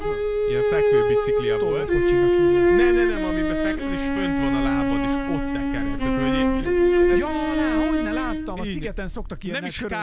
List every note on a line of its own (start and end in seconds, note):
0.00 1.88 G#4
1.88 3.14 F4
3.14 3.77 D#4
3.79 5.99 C#4
5.99 6.62 C4
6.65 7.24 F4
7.24 8.51 D#4